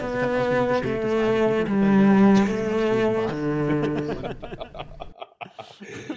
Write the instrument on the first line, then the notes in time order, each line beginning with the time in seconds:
cello
0.00 B3
0.83 A3
1.67 G3
2.46 A3
3.30 D3